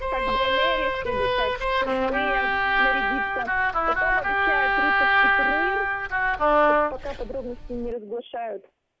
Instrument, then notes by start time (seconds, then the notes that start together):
oboe
0.00 C5
1.05 B4
1.60 C5
1.85 C4
2.12 G4
3.46 F#4
3.73 E4
3.95 F#4
4.23 G4
6.10 F#4
6.39 D4